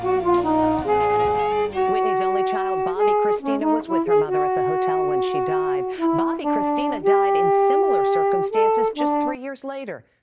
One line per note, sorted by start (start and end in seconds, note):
0.01 0.21 F#4
0.21 0.42 F4
0.42 0.84 D#4
0.84 1.69 G#4
1.70 2.95 F#4
2.95 3.38 G#4
3.39 3.60 C#4
3.60 3.81 D#4
3.84 4.05 E4
4.06 4.25 G#4
4.25 5.95 F#4
5.95 6.38 E4
6.39 7.01 D4
7.01 8.50 G4
8.50 8.92 A4
8.93 9.35 D4